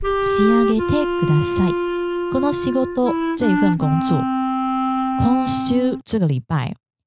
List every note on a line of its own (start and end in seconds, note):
0.02 0.75 G4
0.75 3.00 F4
3.02 3.38 E4
3.38 3.75 D4
3.77 6.01 C4